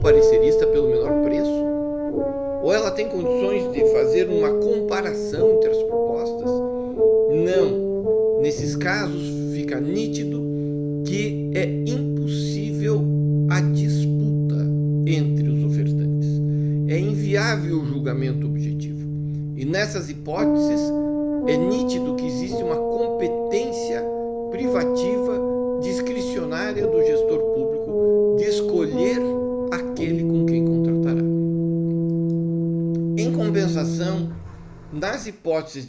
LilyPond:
\new Staff \with { instrumentName = "tuba" } { \time 4/4 \tempo 4 = 56 a4 d'4 cis'4 b8 a8 | gis4 a8 ais8 b8 a8 g8 a8 | d1~ | d1~ |
d2. d'4 | b4 ais2 b4~ | b4 a4 gis4 b4 | e1 | }